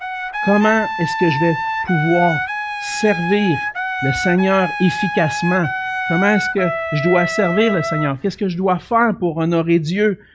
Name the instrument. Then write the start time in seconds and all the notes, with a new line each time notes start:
trumpet
0.00 F#5
0.33 G#5
0.61 A5
1.86 F#5
2.47 G#5
3.74 F#5
4.37 G#5
5.62 F#5
6.57 E5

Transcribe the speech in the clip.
Comment est-ce que je vais pouvoir servir le Seigneur efficacement? Comment est-ce que je dois servir le Seigneur? Qu'est-ce que je dois faire pour honorer Dieu?